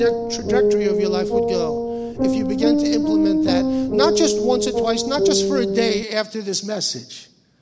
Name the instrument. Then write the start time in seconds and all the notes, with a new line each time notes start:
tuba
0.00 A#3
0.46 G#3
1.30 A#3
2.18 C4
2.60 D4
3.03 D#4
3.46 C4
3.90 G#3
4.73 A#3
5.17 G3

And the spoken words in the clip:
trajectory of your life would go if you begin to implement that, not just once or twice, not just for a day after this message,